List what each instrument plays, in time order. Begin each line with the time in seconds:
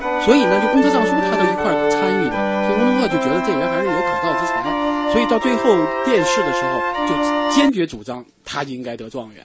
0.00 bassoon B3, trombone D4, violin B4, trumpet F#5
0.39 trumpet G5
0.76 bassoon F#3, violin A4, trumpet A5
1.19 violin G4
1.54 bassoon D3, violin A4, trumpet F#5
2.31 bassoon G3, violin B4, trumpet G5
3.07 bassoon C4, trombone E4, violin C5
3.84 trombone F4, bassoon F4, trumpet A5
4.24 bassoon E4
4.63 bassoon D4, violin D5, trumpet A#5
5.39 bassoon E4, trombone G4, violin C5
6.17 bassoon F4, trombone F4, trumpet A5
6.93 bassoon D4, violin D5, trumpet A#5